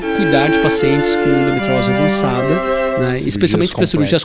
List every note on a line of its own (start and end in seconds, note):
0.00 0.80 C#4
0.00 0.79 E4
0.00 1.56 A4
0.00 0.78 G5
0.78 1.57 D4
0.78 1.57 F4
0.78 2.34 F5
1.57 2.34 G3
1.57 3.15 G4
1.57 2.35 D5
2.34 3.12 C4
2.34 3.13 C5
2.34 3.13 E5